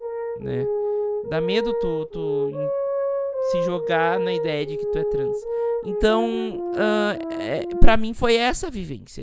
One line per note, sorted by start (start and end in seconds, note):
0.00 0.40 A#4
0.40 1.23 G#4
1.23 2.07 A#4
2.10 2.52 G#4
2.52 3.33 C#5
3.33 3.72 C5
3.72 4.56 A#4
4.60 5.41 G#4
5.41 5.83 A#4
5.83 6.04 G#4
6.08 6.29 F4
6.29 6.49 F#4
6.49 7.10 F4
7.10 7.52 E4
7.54 7.96 F4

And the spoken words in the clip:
né? Dá medo tu, tu se jogar na ideia de que tu é trans. Então, uh, é, para mim foi essa a vivência.